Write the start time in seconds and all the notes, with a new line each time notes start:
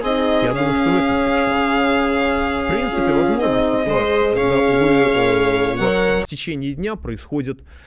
0.00 C4 D#4 G#4 D#5
0.49 C#4 F5
1.48 C#3
2.91 C#4 F4
3.37 C4 D#4 D#5
3.86 G#3 G#4 C5
4.34 C#4 C#5 F5
5.76 F#3 A#4 F#5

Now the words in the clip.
Я думаю, что в этом причина. В принципе, возможна ситуация, когда, увы, э, у вас в течение дня происходит